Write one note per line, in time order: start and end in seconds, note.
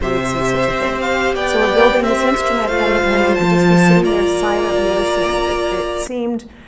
0.00 0.69 C3
0.00 2.69 G4
0.00 1.34 C5
0.00 1.00 E5
0.69 1.34 C4
1.00 1.34 F5
1.34 2.00 B3
1.34 2.02 D5
1.34 2.03 G5
2.00 2.34 C4
2.00 4.03 C5
2.00 2.67 E5
2.36 2.68 A#3
2.67 3.02 A3
2.67 6.06 F4
2.67 3.34 F5
3.03 3.37 G3
3.35 4.03 F3
3.35 4.02 A5
4.03 6.05 A#3
4.03 6.05 D5
4.03 6.06 A#5